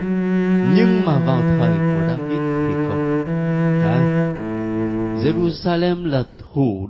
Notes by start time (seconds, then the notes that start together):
0.00 F#3
1.10 E3
2.16 D3
3.26 E3
4.38 A2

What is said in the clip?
Nhưng mà vào thời của David thì không. À, Jerusalem là thủ